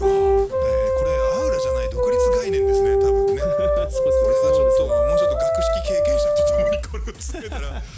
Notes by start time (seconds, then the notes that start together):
0.00 G4
0.49 C5
1.95 B4
2.43 G4
3.39 D5
3.92 C5
4.88 D5
5.34 E5
5.85 D5